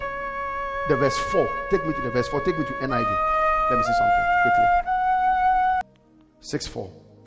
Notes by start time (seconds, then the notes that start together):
0.00 C#5
2.89 D#5
3.84 F5
4.84 F#5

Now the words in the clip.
The verse four. Take me to the verse four. Take me to NIV. Let me see something quickly. Six four.